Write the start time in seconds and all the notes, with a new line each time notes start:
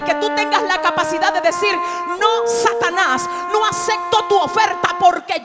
0.00 D4
0.75 D#4
1.48 F4
2.18 A#3
2.91 F4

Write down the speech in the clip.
que tú tengas la capacidad de decir, no, Satanás, no acepto tu oferta porque